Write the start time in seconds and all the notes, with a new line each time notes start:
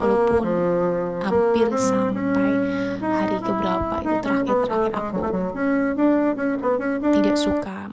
0.00 A#3
0.43 F3
1.29 A#3
1.70 C4
2.13 C#4
3.00 D#4
3.41 E4
4.03 D#4
4.23 C#4
4.46 B3
4.68 A3
4.91 G#3
5.12 F#3
5.21 A3
5.31 F#3
5.53 C#4
5.96 D4
6.35 C#4
6.62 B3
6.78 C#4
7.01 D4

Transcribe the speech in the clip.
walaupun hampir sampai hari keberapa itu terakhir-terakhir aku tidak suka